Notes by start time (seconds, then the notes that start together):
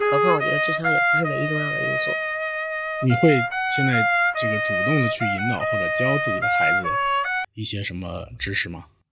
0.00 G#4
0.39 D#5
0.83 F5
1.24 D#5
3.09 F5
3.51 F#5
3.92 F5
4.34 D#5
5.19 F5
5.38 F#5
5.59 D#5
6.41 F5
6.83 C#5
7.24 F#5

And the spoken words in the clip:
何况我觉得智商也不是唯一重要的因素。你会现在这个主动的去引导或者教自己的孩子一些什么知识吗？